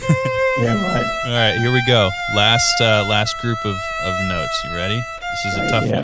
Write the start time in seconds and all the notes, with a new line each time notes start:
0.01 C5
0.65 E5
1.34 G5
1.94 F5
3.24 E5
5.21 F5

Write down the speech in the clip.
yeah, right. All right, here we go. Last uh, last group of, of notes. You ready? This is a tough yeah.